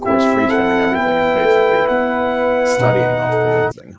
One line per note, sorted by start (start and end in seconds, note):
0.00 0.96 C4
0.00 2.80 E4
0.00 0.46 G4
0.00 0.50 E5
0.49 0.95 A4
0.49 0.94 F#5
0.94 1.42 B3
0.94 3.26 B4
0.94 1.87 G5
1.42 1.88 A3
1.87 2.78 B3
1.87 3.72 F#5
2.78 3.70 B2
2.78 3.72 D#4
3.29 3.72 A4